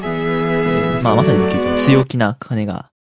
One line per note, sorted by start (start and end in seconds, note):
0.00 1.03 E3
0.00 1.05 B3
0.00 1.02 G#4
0.00 1.03 E5
1.03 1.54 F#3
1.03 1.54 A3
1.03 2.03 F#4
1.03 2.03 D5
1.54 2.03 G#3
1.54 2.03 B3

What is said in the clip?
えーまあまさに強気な鐘が、